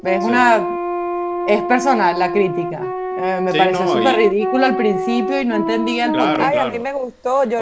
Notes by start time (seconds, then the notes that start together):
0.00 F4
2.75 F#4
3.79 F4
4.35 F#4
5.46 E4
6.00 D#4